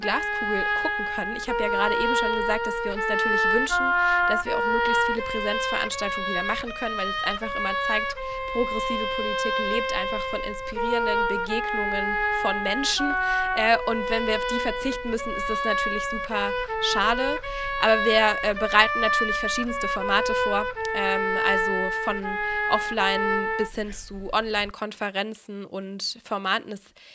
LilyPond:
\new Staff \with { instrumentName = "oboe" } { \time 4/4 \tempo 4 = 81 gis'2 ais'2 | a'4 f'4 ais'4 c''4 | cis''4 dis''4 cis''4 c''4~ | c''2~ c''8 ais'4 gis'8~ |
gis'4. fis'4 b'4.~ | b'8 cis''4. b'8 a'8 b'8 cis''8~ | cis''4 d''4. cis''8 b'4 | a'2 gis'4 a'4 | }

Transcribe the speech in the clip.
Glaskugel gucken können. Ich habe ja gerade eben schon gesagt, dass wir uns natürlich wünschen, dass wir auch möglichst viele Präsenzveranstaltungen wieder machen können, weil es einfach immer zeigt, progressive Politik lebt einfach von inspirierenden Begegnungen von Menschen. Äh, und wenn wir auf die verzichten müssen, ist das natürlich super schade. Aber wir äh, bereiten natürlich verschiedenste Formate vor, ähm, also von offline bis hin zu Online-Konferenzen und Formaten ist